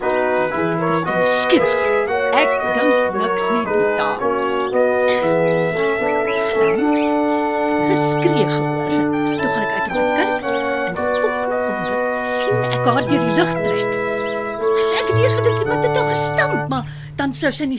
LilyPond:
<<
  \new Staff \with { instrumentName = "trumpet" } { \time 4/4 \tempo 4 = 115 b'4. cis''8 dis''4 e''4 | fis''8 e''8 dis''4 cis''4 b'4 | cis''4 dis''4 e''2~ | e''4 fis''2.~ |
fis''4. g''8 a''4 g''4 | fis''4 d''4 dis''2~ | dis''4 gis''4 e''2 | cis''2 fis''2 | }
  \new Staff \with { instrumentName = "horn" } { \time 4/4 fis'4 gis'8 ais'8 b'2 | cis''4 b'4 ais'4 gis'4 | fis'2 gis'4 a'4~ | a'1~ |
a'2. b'4 | cis''4 b'2.~ | b'1 | a'1 | }
  \new Staff \with { instrumentName = "trombone" } { \time 4/4 dis'4 e'4 fis'4 gis'4 | fis'2~ fis'8 e'8 dis'4 | cis'4 b2 cis'8 d'8 | e'8 cis'8 d'2.~ |
d'2 e'4 d'4 | cis'4 fis'2.~ | fis'4 e'2.~ | e'2 d'2 | }
  \new Staff \with { instrumentName = "tuba" } { \time 4/4 b4 e4 b4 ais8 gis8 | ais4 b4 fis4 gis4 | ais4 b4 e4 a8 b8 | cis'8 a8 d'2 d4~ |
d4 d'4 cis'4 b4 | ais4 b2. | b,4 e4 gis2 | a4 a,4 d2 | }
>>